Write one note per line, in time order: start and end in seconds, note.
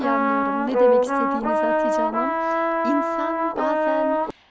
0.00 0.71 C#4
0.73 1.06 B3
1.06 1.42 C#4
1.44 2.13 D#4
2.13 3.56 E4
3.57 4.29 D#4